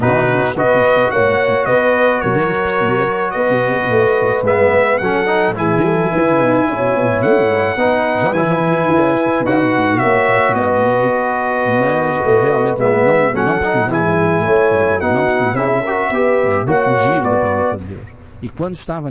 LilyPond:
<<
  \new Staff \with { instrumentName = "trumpet" } { \time 4/4 \tempo 4 = 108 b'4 dis''4 fis''4 dis''4 | cis''2 dis''2 | e''4 fis''4 gis''2~ | gis''4 fis''2 gis''4~ |
gis''4 fis''4 e''4 dis''4~ | dis''2. e''4 | fis''4 gis''2 fis''4 | e''2 fis''4 d''4 | }
  \new Staff \with { instrumentName = "horn" } { \time 4/4 fis'4 b'4 cis''4 b'4 | ais'2 b'2~ | b'4 a'4 gis'8 a'8 b'4 | cis''2 b'2~ |
b'2 cis''4 b'4~ | b'1 | a'4 gis'4 cis''4 fis'4 | gis'8 ais'8 b'4 cis''4 b'4 | }
  \new Staff \with { instrumentName = "trombone" } { \time 4/4 dis'4 fis'2.~ | fis'1 | b4 cis'8 dis'8 e'2~ | e'2 dis'4 e'4~ |
e'4 fis'2.~ | fis'2. b4 | cis'8 dis'8 e'2 dis'4 | e'8 fis'8 g'4 fis'2 | }
  \new Staff \with { instrumentName = "tuba" } { \time 4/4 b,4 b4 ais4 b4 | fis2 b4 a4 | gis4 fis4 e4 e'8 dis'8 | cis'8 b8 a4 b4 e4 |
e'4 dis'4 ais4 b4~ | b2 a4 gis4 | fis4 e4 a4 b4 | cis'4 b4 ais4 b4 | }
>>